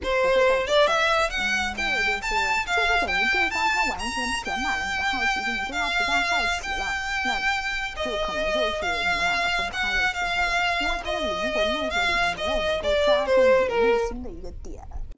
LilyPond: \new Staff \with { instrumentName = "violin" } { \time 4/4 \tempo 4 = 136 c''4. d''8 e''4 fis''4 | g''4 a''4 f''4 g''4 | a''4 ais''4 g''2~ | g''4 f''2 g''4~ |
g''2 dis''2 | f''2 fis''4 f''4~ | f''4 dis''2 f''4 | dis''4 d''4 c''4 ais'4 | }